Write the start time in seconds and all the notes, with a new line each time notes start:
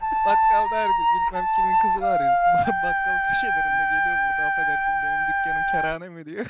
0.00 A5
0.64 A#5
1.32 A5
2.00 F5
2.63 G5